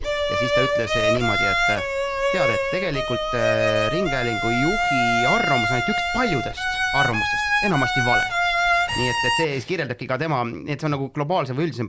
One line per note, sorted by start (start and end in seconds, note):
0.04 0.86 D5
0.86 1.15 D#5
1.20 1.76 F5
1.76 2.93 C#5
2.93 4.05 D#5
4.05 6.52 F5
6.57 7.13 F#5
7.13 7.71 G#5
7.73 8.30 F#5
8.30 8.88 F5
8.88 9.45 A#5